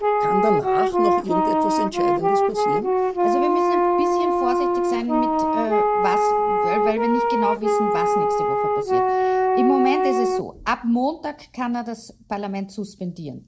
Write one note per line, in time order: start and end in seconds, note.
0.00 0.61 G#4
0.61 0.90 F#4
0.90 1.21 F4
1.26 1.89 D#4
1.91 2.19 F4
2.19 2.50 G4
2.52 2.81 G#4
2.81 3.12 F#4
3.12 5.02 F4
5.05 5.67 D#4
5.67 6.93 G#4
6.94 7.58 A#4
7.60 8.83 G#4
8.83 10.41 F#4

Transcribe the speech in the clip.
Kann danach noch irgendetwas Entscheidendes passieren? Also wir müssen ein bisschen vorsichtig sein mit äh, was, weil, weil wir nicht genau wissen, was nächste Woche passiert. Im Moment ist es so, ab Montag kann er das Parlament suspendieren.